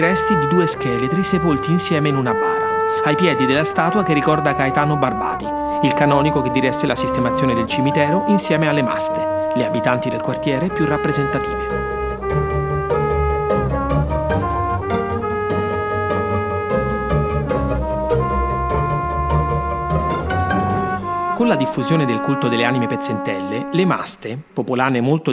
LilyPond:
\new Staff \with { instrumentName = "trombone" } { \time 4/4 \tempo 4 = 80 a'4 g'2 a'4~ | a'8. g'16 fis'2~ fis'16 d'8.~ | d'4~ d'16 c'4 d'4 dis'8.~ | dis'2~ dis'16 gis'4.~ gis'16~ |
gis'16 g'4 gis'4 cis'8 dis'8 f'8 g'16~ | g'16 gis'2. cis'8 dis'16~ | dis'16 f'2~ f'8. fis'4 | f'8 dis'8 cis'2. | }